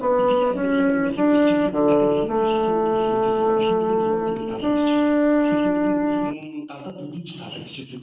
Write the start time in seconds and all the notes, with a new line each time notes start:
0.00 B3
0.54 C#4
1.16 D4
1.72 D3
2.27 A3
4.61 D4